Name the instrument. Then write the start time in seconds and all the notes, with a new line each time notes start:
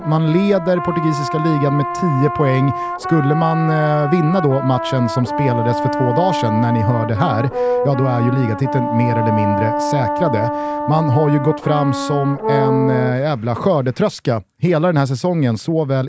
trombone
0.00 E4
0.75 F4
3.02 F#4
4.49 E4
5.25 D4
7.12 C#4
7.52 B3
7.89 C#4
8.62 D4
11.64 C#4
12.39 A3